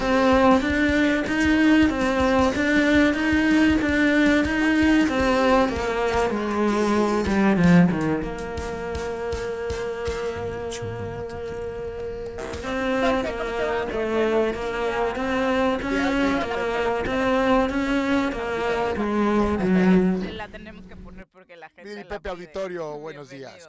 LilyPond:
\new Staff \with { instrumentName = "cello" } { \time 4/4 \tempo 4 = 95 c'4 d'4 dis'4 c'4 | d'4 dis'4 d'4 dis'4 | c'4 ais4 gis4. g8 | f8 dis8 ais2.~ |
ais1 | c'4 ais4 a4 ais4 | c'4 cis'4 ais4 c'4 | cis'4 ais4 gis4 fis4 | }